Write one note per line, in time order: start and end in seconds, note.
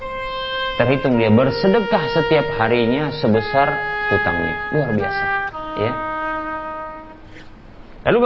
0.00 1.11 C5
1.12 3.32 A#4
3.32 4.98 G#4
4.99 5.51 G4
5.51 7.18 D#4